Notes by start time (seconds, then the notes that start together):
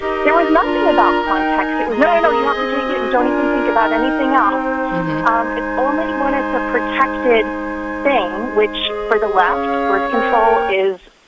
0.00 D#4 G4 A#4 D#5
0.61 D4 F4 A#5
1.24 D#4 G5
1.58 G#5
1.88 G#3 G#4 D#5 A#5
2.21 A#3
2.50 C4 G#5
2.85 F#4
3.15 D4 F4 A#4
3.77 D#4 G5
4.42 C4 C5
5.04 G#3 G#5
8.81 G#4 D#5
9.45 C#4 C#5 F5
10.10 C4 A#4 G5
10.42 A#3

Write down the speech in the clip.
there was nothing about context. It was no, no, no, you have to take it and don't even think about anything else. Um, it's only when it's a protected thing, which for the left, birth control is